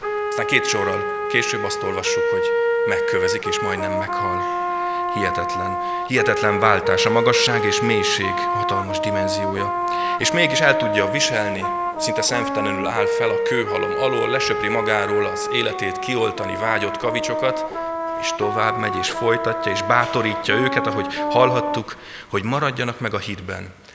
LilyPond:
\new Staff \with { instrumentName = "trombone" } { \time 4/4 \tempo 4 = 88 gis'2. ais'4~ | ais'4 gis'8 dis'8 f'2~ | f'4 gis'4 ais'4 gis'4 | f'4 dis'4 f'4 dis'4~ |
dis'4 f'8 dis'8 cis'4 ais'4 | gis'2. fis'4 | e'4 dis'4 e'4 fis'4 | e'2 cis'4 d'4 | }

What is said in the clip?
Aztán két sorral később azt olvassuk, hogy megkövezik és majdnem meghal. Hihetetlen. Hihetetlen váltás, a magasság és mélység hatalmas dimenziója. És mégis el tudja viselni, szinte szemtelenül áll fel a kőhalom alól, lesöpri magáról az életét kioltani vágyott kavicsokat, és tovább megy, és folytatja, és bátorítja őket, ahogy hallhattuk, hogy maradjanak meg a hitben,